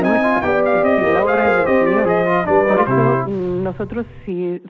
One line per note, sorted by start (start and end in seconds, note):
0.00 0.41 C4
0.00 0.23 D#4
0.00 0.41 D#5
0.00 0.41 G#5
0.23 0.43 F4
0.41 0.82 B3
0.41 1.24 G4
0.41 1.05 D5
0.41 0.61 G5
0.65 0.84 F5
0.82 1.02 C4
0.82 1.24 D#5
1.03 1.22 A#3
1.03 2.48 C5
1.22 1.42 G#3
1.22 1.65 G#4
1.22 1.65 F5
1.44 1.64 A#3
1.65 2.04 C4
1.65 2.04 G4
1.65 1.85 D#5
1.85 2.06 D5
2.04 2.45 F3
2.04 2.25 G#4
2.04 2.46 D#5
2.25 2.44 F4
2.44 2.87 G3
2.44 2.65 D4
2.44 2.88 B4
2.44 2.86 D5
2.68 2.76 D#4
2.76 2.86 F4
2.86 3.27 C3
2.86 3.29 E4
2.86 3.28 G4
2.86 3.26 C5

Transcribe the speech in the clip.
nuestra, es decir, la obra es del Señor. Por eso mm, nosotros, si,